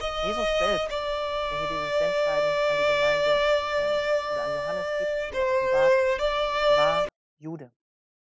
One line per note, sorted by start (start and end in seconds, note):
0.00 0.88 D#5
0.89 5.31 D5
5.33 6.18 C5
6.18 7.07 D5